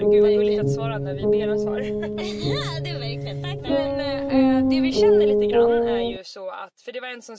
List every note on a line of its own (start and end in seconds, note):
0.00 0.61 G#3
0.61 1.21 C#3
1.21 2.43 G#3
2.43 3.66 C#3
3.68 4.30 C#4
4.30 4.92 C4
4.94 5.51 G#3
5.51 6.13 A#3